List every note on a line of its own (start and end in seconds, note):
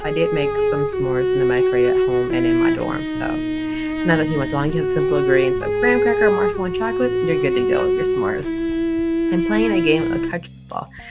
0.00 0.92 G#4
0.92 2.30 F#4
2.30 2.77 E4
2.80 4.67 D#4
4.69 5.61 F#4
5.61 6.54 G#4
6.54 8.41 F#4
8.44 10.31 E4